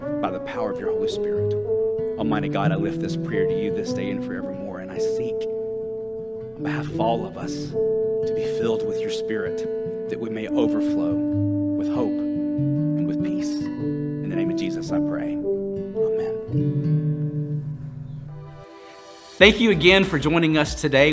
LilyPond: \new Staff \with { instrumentName = "tuba" } { \time 4/4 \tempo 4 = 109 d'8 cis'8 b8 a8 gis4 a4 | d4 e4 a4 b4 | cis'4 a2. | d8 e8 fis8 d8 a2~ |
a2. d'4~ | d'1~ | d'4 d4 e'4 d'4 | g4 a4 d2 | }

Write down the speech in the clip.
by the power of your Holy Spirit. Almighty God, I lift this prayer to you this day and forevermore, and I seek behalf of all of us to be filled with your Spirit, that we may overflow with hope and with peace. In the name of Jesus, I pray. Amen. Thank you again for joining us today.